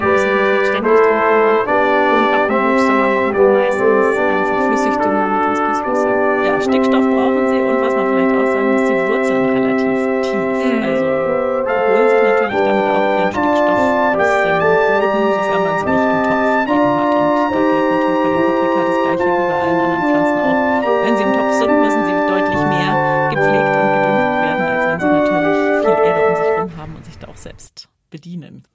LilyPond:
<<
  \new Staff \with { instrumentName = "trumpet" } { \time 4/4 \tempo 4 = 72 d''4 c''4 d''4 e''4 | d''2 a'4 d''4 | e''1~ | e''2 f''4 g''4 |
a''4 g''8 a''8 ais''4 a''4 | ais''2. a''4~ | a''4 ais''4 a''2 | g''2 fis''4 e''4 | }
  \new Staff \with { instrumentName = "horn" } { \time 4/4 b'4 a'4 g'2~ | g'2 fis'4 g'4~ | g'1~ | g'4 c''2 b'4 |
d''2. dis''4 | d''4 c''2. | d''2.~ d''8 c''8 | b'2 d''2 | }
  \new Staff \with { instrumentName = "trombone" } { \time 4/4 g'4 e'4 d'4 c'4 | b8 c'8 d'2. | c'1~ | c'4 g'4 a'4 d'4 |
f'4 g'2. | f'4 g'2 f'4~ | f'4 g'2 fis'4 | d'4. e'8 fis'8 g'8 a'4 | }
  \new Staff \with { instrumentName = "tuba" } { \time 4/4 g4 a4 b4 c'4 | g8 a8 b8 c'8 d'4 b4 | c'1~ | c'4. b8 a4 g4 |
d'8 c'8 ais8 a8 g4 c'4 | d'4 dis'4 e'4 f'8 e'8 | d'8 c'8 ais8 c'8 d'4 d4 | g4 b4 d'4 a4 | }
>>